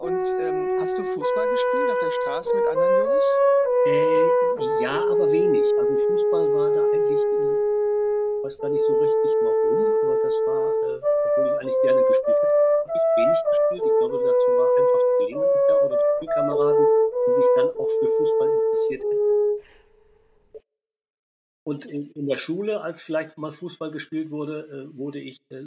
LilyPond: \new Staff \with { instrumentName = "horn" } { \time 4/4 \tempo 4 = 98 fis'2 b'2 | ais'8 c''8 cis''4 b'4. a'8 | gis'1~ | gis'2 a'2~ |
a'2 d''4 c''4 | d''4 e''4 d''8 a'8 b'4~ | b'4 cis''4 d''8 e''8 a'4 | b'4 a'2 gis'4 | }